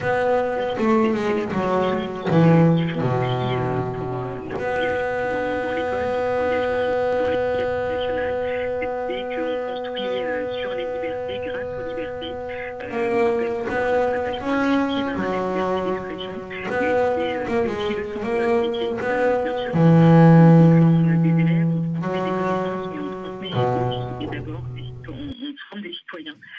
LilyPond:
\new Staff \with { instrumentName = "double bass" } { \time 4/4 \tempo 4 = 79 b4 a8 gis8 fis4 e4 | b,2 b2~ | b1~ | b1~ |
b4 ais4 b4 cis'4 | fis2 b4 ais16 gis8. | ais4 b4 e2~ | e4 fis2 b,4 | }